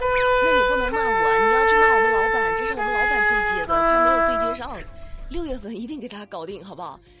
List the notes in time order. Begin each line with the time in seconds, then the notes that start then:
0.00 B4
0.91 A4
2.77 G#4
3.67 E4